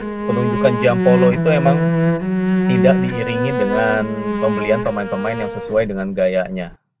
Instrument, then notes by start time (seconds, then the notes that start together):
cello
0.00 G#3
0.89 F#3
1.34 E3
2.20 F#3
3.11 B3
3.97 G#3
4.87 A#3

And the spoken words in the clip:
penunjukan Giampaolo itu emang tidak diiringi dengan pembelian pemain-pemain yang sesuai dengan gayanya.